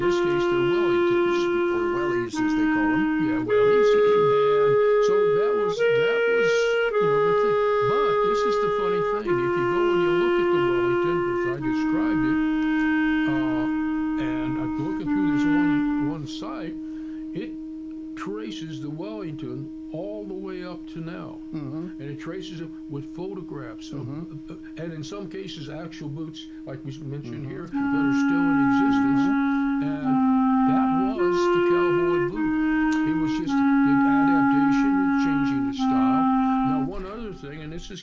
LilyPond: \new Staff \with { instrumentName = "clarinet" } { \time 4/4 \tempo 4 = 52 f'2 dis'4 gis'4~ | gis'4 ais'4 gis'2 | f'2 dis'2~ | dis'4 d'4 dis'2~ |
dis'1~ | dis'1 | cis'2 c'4 f'4 | dis'4 cis'2 c'4 | }